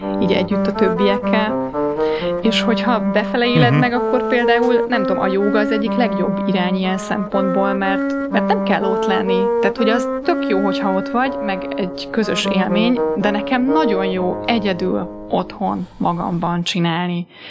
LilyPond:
\new Staff \with { instrumentName = "bassoon" } { \time 4/4 \tempo 4 = 123 g,4 g8 a8 b8 g8 c8 d8 | dis8 f8 g2 gis4 | a4 ais4 c'4 cis'4 | g2 gis4 c'4 |
cis'4 g4 a4 ais4 | c'4 cis'2 cis4~ | cis4 gis8 g8 f8 dis8 cis4 | dis4 gis,2. | }